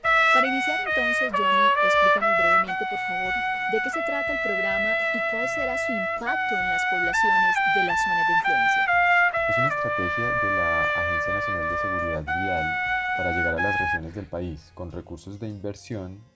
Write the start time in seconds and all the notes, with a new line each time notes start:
0.03 E5
0.44 F#5
0.86 D#5
1.32 C#5
1.75 D5
2.20 E5
2.67 F#5
3.93 E5
6.25 F#5
7.13 A5
7.55 G5
7.88 A5
8.43 G5
8.87 F5
9.32 E5
9.70 D5
12.26 F#5
13.56 G#5